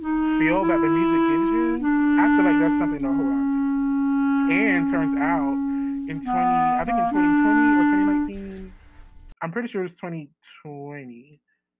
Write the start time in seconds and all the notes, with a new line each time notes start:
0.00 D#4
0.59 E4
1.80 D4
2.96 C#4
6.23 B3
6.83 A#3
7.11 D4